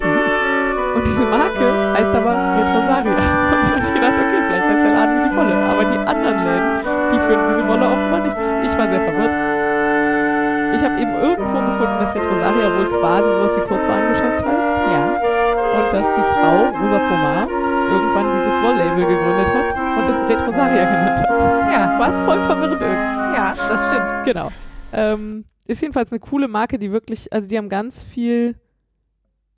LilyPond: <<
  \new Staff \with { instrumentName = "flute" } { \time 4/4 \tempo 4 = 79 d''2 e''4 fis''4 | g''2 fis''4 e''4~ | e''4 d''4 e''2 | fis''2~ fis''8 f''8 dis''4~ |
dis''4 d''4 dis''4 f''4~ | f''4 g''4 gis''4 ais''4 | gis''4 g''2 f''4~ | f''4 dis''2 cis''4 | }
  \new Staff \with { instrumentName = "oboe" } { \time 4/4 a'4 b'2 ais'4 | d''4 a'2 b'4 | a'8 g'8 fis'4 b'4 a'4~ | a'2. ais'4 |
c''4 ais'4 a'4 ais'4 | d''8 c''8 ais'4 c''4 ais'4 | c''4 cis''4 c''8 ais'8 gis'4 | f'4 ais'4 gis'8 fis'8 f'4 | }
  \new Staff \with { instrumentName = "clarinet" } { \time 4/4 fis'2 g'4 cis'4 | d'4 e'4 d'2 | cis'4 d'2 cis'4 | d'2. c'8 ais8 |
f'2 dis'4 d'8 f'8 | ais'8 gis'8 g'8 f'8 dis'4 f'4~ | f'2 e'4 c'4 | cis'2 c'4 gis4 | }
  \new Staff \with { instrumentName = "bassoon" } { \time 4/4 d'8 cis'8 b8 a8 g4 fis4 | b4 cis'4 d'4 g4 | a4 b8 a8 g4 a4 | d2. g4 |
a4 ais4 c'4 d'4 | ais4 dis'8 d'8 c'4 cis'4 | c'4 ais4 c'4 f4 | ais8 gis8 fis4 gis4 cis4 | }
>>